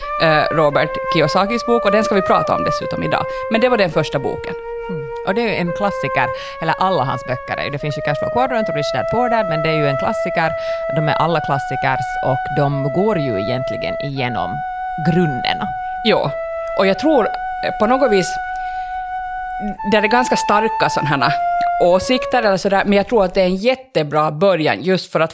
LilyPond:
\new Staff \with { instrumentName = "flute" } { \time 4/4 \tempo 4 = 85 d''4 c''4 d''4 dis''8 d''8 | c''4. ais'2~ ais'8 | c''4 cis''2 dis''4 | e''1 |
fis''2 e''2 | fis''2. e''4 | fis''1 | a''2 f''4 cis''4 | }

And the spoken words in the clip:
eh, Robert Kiyosakis bok, och den ska vi prata om dessutom idag. Men det var den första boken. Mm. Och det är ju en klassiker, eller alla hans böcker det finns ju Cashflow Quadrant och Rich Dad Poor Dad, men det är ju en klassiker, de är alla klassikers och de går ju egentligen igenom grunderna. Jo, och jag tror eh, på något vis, där är ganska starka sådana här åsikter eller sådär, men jag tror att det är en jättebra början just för att